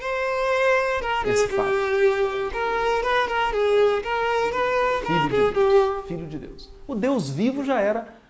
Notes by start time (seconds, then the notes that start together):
0.00 C5
1.01 A#4
1.24 G#4
1.50 G4
2.53 A#4
3.03 B4
3.28 A#4
3.52 G#4
4.03 A#4
4.51 B4
5.04 A#4
5.30 G#4
5.54 G4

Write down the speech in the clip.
Esse fato. Daí surge a expressão Filho de Deus. Filho de Deus. Filho de Deus. O Deus vivo já era